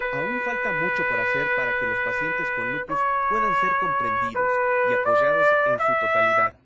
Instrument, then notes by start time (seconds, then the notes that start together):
trumpet
0.00 B4
2.88 C#5
4.34 B4
5.04 D5
5.78 E5